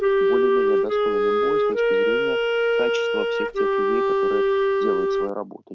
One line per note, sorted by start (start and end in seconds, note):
0.00 0.86 G4
0.86 1.74 G#4
1.74 3.50 A#4
3.54 5.29 G4